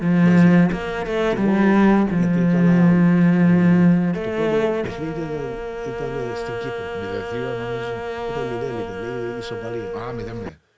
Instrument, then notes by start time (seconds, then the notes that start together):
cello
0.00 F3
0.71 A#3
1.06 A3
1.36 G3
2.10 F3
4.14 A3
4.87 A#3